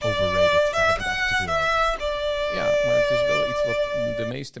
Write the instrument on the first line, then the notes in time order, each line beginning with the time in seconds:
violin
0.01 D5
0.73 E5
0.99 F#5
1.47 E5
1.99 D5